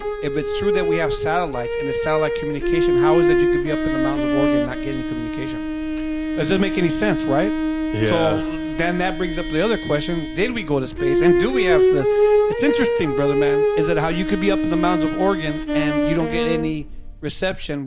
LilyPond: \new Staff \with { instrumentName = "viola" } { \time 4/4 \tempo 4 = 115 gis'2. ais'4~ | ais'4 f'2 dis'4 | d'4 dis'2.~ | dis'1~ |
dis'1~ | dis'4 f'4 fis'4 gis'4 | ais'4 gis'2 dis'4~ | dis'2 d'4 ais4 | }